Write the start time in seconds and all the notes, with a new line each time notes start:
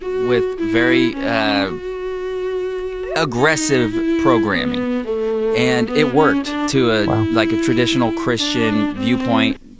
0.01 F#4
0.58 E4
1.12 C#4
1.66 F#4
3.37 D#4
3.92 E4
4.53 B3
5.04 A3
5.87 B3
6.15 C#4
6.45 D4
6.72 E4
8.38 D4
8.95 C4